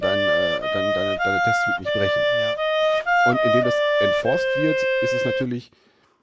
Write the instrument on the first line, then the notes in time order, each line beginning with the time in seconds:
clarinet
0.01 D5
0.60 D#5
1.18 F5
1.84 D5
2.56 D#5
3.05 F5
3.33 D#5
3.63 D5
4.23 C5